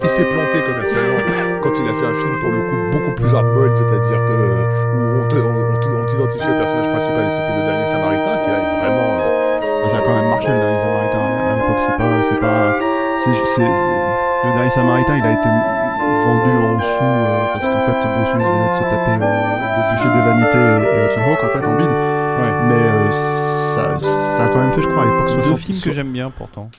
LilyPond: <<
  \new Staff \with { instrumentName = "trumpet" } { \time 4/4 \tempo 4 = 75 dis''4 d''4 c''2 | d''1 | g''2.~ g''8 gis''8 | ais''4 gis''2 g''8 f''8 |
ais''4 a''2.~ | a''4 g''2 a''4 | g''4 f''4 e''4 d''4~ | d''2 b'4 c''4 | }
  \new Staff \with { instrumentName = "horn" } { \time 4/4 c''4 ais'2 a'4 | ais'1~ | ais'2. c''4 | cis''4 c''2 ais'8 c''8 |
cis''8 c''2~ c''8 e''4 | a'4 d''4 c''2 | d''8 e''4 d''4 cis''8 a'4~ | a'2 g'2 | }
  \new Staff \with { instrumentName = "trombone" } { \time 4/4 g'2. f'4~ | f'1 | dis'1~ | dis'2~ dis'8 f'8 g'4~ |
g'4 f'2 e'4 | f'2 e'4 f'8 e'8 | d'8 e'8 f'8 a'8 ais'8 a'16 g'16 fis'4~ | fis'2 d'4 c'4 | }
  \new Staff \with { instrumentName = "tuba" } { \time 4/4 c'4 g8 f8 dis4 f4 | ais,1 | dis2 dis'8 d'8 c'8 ais8 | gis8 g8 gis8 ais8 c'8 d'8 dis'4 |
e'4 f'4. e'8 d'8 cis'8 | d'8 c'8 ais4 c'4 f4 | b8 cis'8 d'4 g8 a8 d4~ | d2 g4 e4 | }
>>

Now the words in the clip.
Il s'est planté commercialement quand il a fait un film pour le coup beaucoup plus hardboiled, c'est-à-dire que euh, où on, on, t'identifiait au personnage principal et c'était le dernier Samaritain qui là est vraiment euh, Enfin, ça a quand même marché le dernier Samaritain à l'époque. C'est pas, c'est pas, c'est, c'est, le dernier Samaritain, il a été vendu en sous euh, parce qu'en fait Bruce Willis venait de se taper euh, le bûcher des vanités et, et Hudson Hawk en fait en bide. Ouais. Mais euh, ça, ça a quand même fait, je crois, à l'époque 60. Deux films que j'aime bien pourtant.